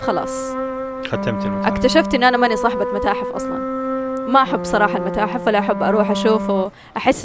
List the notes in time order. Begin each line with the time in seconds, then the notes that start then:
0.00 C4
1.12 G3
2.23 B3
3.33 C4
4.44 F3
5.56 G3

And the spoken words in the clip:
خلاص. ختمت المتاحف. اكتشفت إن أنا ماني صاحبة متاحف أصلا. ما أحب صراحة المتاحف ولا أحب أروح أشوف وأحس